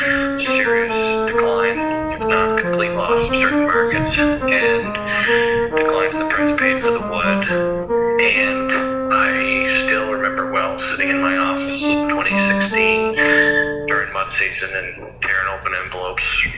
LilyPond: \new Staff \with { instrumentName = "bassoon" } { \time 4/4 \tempo 4 = 137 cis'4 c'8 ais8 a4 ais4 | dis'4 a4 f4 ais8 c'8 | d'8 ais8 dis'8 d'8 c'8 ais8 gis4 | ais4 dis4 dis'8 d'8 c'8 ais8 |
gis8 g8 f4 ais4 c'4~ | c'1~ | c'4 cis'2 d'4 | g4 a4 d2 | }